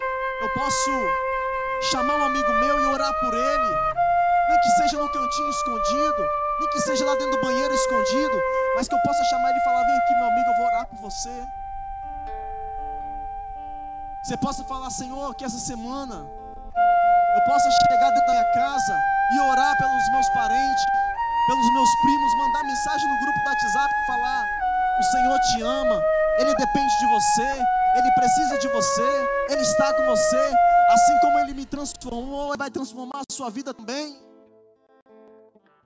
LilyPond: \new Staff \with { instrumentName = "flute" } { \time 4/4 \tempo 4 = 61 c''2 d''4 dis''4 | f''4 d''2 c''4~ | c''4 f''2 g''4~ | g''1~ |
g''4 f''2 g''4~ | g''4. ais''4. gis''4~ | gis''4 fis''4 dis''4 gis''4 | fis''4 cis''4 dis''4 f''4 | }